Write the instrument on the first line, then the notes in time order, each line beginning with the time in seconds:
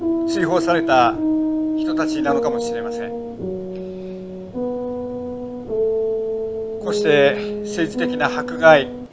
tuba
0.00 E4
1.14 D#4
2.25 A#3
3.40 F#3
4.53 B3
5.68 A3
6.81 G#3
7.93 B3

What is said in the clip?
追放された人たちなのかもしれません。こうして政治的な迫害